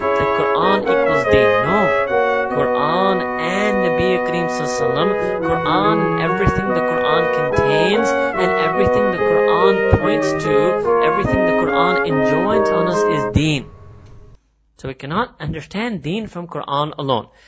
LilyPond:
<<
  \new Staff \with { instrumentName = "trumpet" } { \time 4/4 \tempo 4 = 144 cis''4. dis''8 fis''8 e''8 dis''4 | e''4 fis''4 dis''2~ | dis''1~ | dis''4 fis''4 cis''2 |
dis''2 gis''4 fis''4 | e''4 dis''2.~ | dis''2 cis''4 dis''4 | f''4 dis''4 cis''4 c''4 | }
  \new Staff \with { instrumentName = "horn" } { \time 4/4 gis'2 cis''4 c''4 | cis''2 b'2~ | b'1~ | b'2. ais'4 |
b'2. cis''4 | ais'4 b'4 c''4 ais'8 c''8 | cis''4 c''4 ais'4 gis'4~ | gis'2 ais'4 gis'4 | }
  \new Staff \with { instrumentName = "trombone" } { \time 4/4 e'4. dis'8 cis'4 gis'4~ | gis'4 fis'2.~ | fis'1 | gis'4 fis'4 gis'4 fis'4~ |
fis'2 e'8 dis'8 cis'4 | fis'2 gis'4 ais'4 | gis'8 g'8 gis'4 f'4 dis'4 | cis'4 dis'2. | }
  \new Staff \with { instrumentName = "tuba" } { \time 4/4 cis'4. b8 ais4 gis4 | cis'4 ais4 b2~ | b2.~ b8 ais8 | gis8 fis8 e8 dis8 e4 fis4 |
b4 ais4 gis4 ais4 | fis4 b4 gis4 g4 | dis4 gis4 ais4 c'4 | cis'4 c'4 g4 gis4 | }
>>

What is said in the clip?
that Quran equals deen. No. Quran and Nabi Kareem Sallallahu Quran and everything the Quran contains and everything the Quran points to, everything the Quran enjoins on us is deen. So we cannot understand deen from Quran alone.